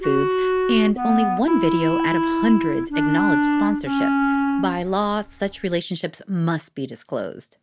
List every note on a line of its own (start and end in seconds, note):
0.00 0.92 F#4
0.92 1.40 B3
1.43 2.87 E4
2.89 3.81 D4
3.81 4.77 C#4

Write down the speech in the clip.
foods, and only one video out of hundreds acknowledged sponsorship. By law, such relationships must be disclosed.